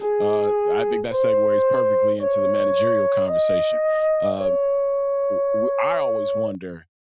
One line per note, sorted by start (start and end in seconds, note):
0.00 1.07 G#4
1.10 2.19 C5
2.19 3.27 C#5
3.27 4.36 D#5
4.37 6.55 C#5